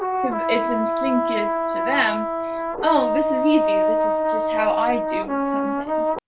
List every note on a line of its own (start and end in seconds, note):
0.00 0.31 F#4
0.31 2.78 E4
2.81 5.26 D#4
5.26 5.86 C#4
5.86 6.17 D#4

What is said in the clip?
because it's instinctive to them oh this is easy. This is just how i do something